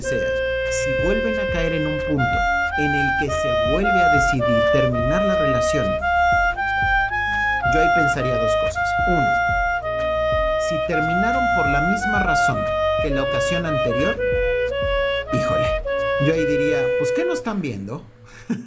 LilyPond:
\new Staff \with { instrumentName = "clarinet" } { \time 4/4 \tempo 4 = 110 c''1 | f''4 g''4 dis''4 f''4 | d''4 dis''2 f''4 | g''4 gis''4 f''4 dis''4 |
f''2 dis''2 | f''2 fis''8 f''8 dis''4 | cis''4 dis''8 cis''8 b'4 cis''4 | dis''4 cis''4 b'2 | }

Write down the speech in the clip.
sea, si vuelven a caer en un punto en el que se vuelve a decidir terminar la relación, yo ahí pensaría dos cosas. Uno, si terminaron por la misma razón que la ocasión anterior, híjole, yo ahí diría, pues ¿qué no están viendo?